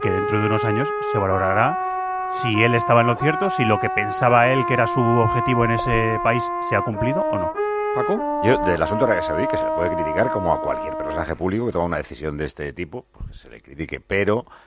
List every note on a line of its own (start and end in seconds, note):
0.00 1.25 G#4
1.29 2.53 F#4
2.53 3.16 F4
3.19 4.42 F#4
4.42 6.92 F4
6.93 7.54 D#4
7.54 8.16 G#4
8.16 8.79 D4
8.79 11.29 D#4